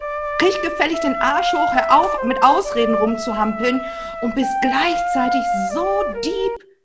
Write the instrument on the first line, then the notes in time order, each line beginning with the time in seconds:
flute
0.00 D5
0.91 E5
1.33 F5
1.75 E5
1.97 D5
2.17 C5
2.64 D5
3.07 E5
4.40 G5
4.83 F5
5.69 D5
6.14 A#4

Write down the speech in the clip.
krieg gefällig den Arsch hoch, hör auf, mit Ausreden rumzuhampeln und bist gleichzeitig so deep